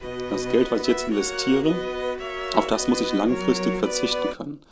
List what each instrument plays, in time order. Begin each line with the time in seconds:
0.00 cello B2, viola F#4, violin B4 D#5
0.56 cello B3
0.83 violin E5
1.09 cello A#3, violin C#5 F#5
1.63 cello B3, violin B4 D#5
2.18 cello A#3, violin C#5 E5
2.73 cello B3, violin B4 D#5
3.28 cello F#3, violin A#4 C#5
3.81 cello B3, violin B4 D5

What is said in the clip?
Das Geld, was ich jetzt investiere, auf das muss ich langfristig verzichten können.